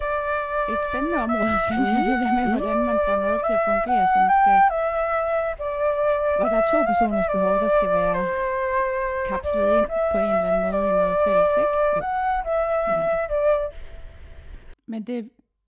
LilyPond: \new Staff \with { instrumentName = "flute" } { \time 4/4 \tempo 4 = 140 d''2. e''4 | fis''2 d''2 | e''4 fis''4 g''4 e''4~ | e''4 d''2 e''4 |
f''8 e''8 d''2 c''4~ | c''2 d''4 e''4~ | e''4 d''2. | fis''4 e''2 d''4 | }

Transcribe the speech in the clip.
et spændende område, synes mm. jeg, det der med, Mhm. hvordan man får noget til at fungere, som skal, hvor der er to personers behov, der skal være kapslet ind på en eller anden måde i noget fælles, ikke? Jo, det Ja. er det. Men det,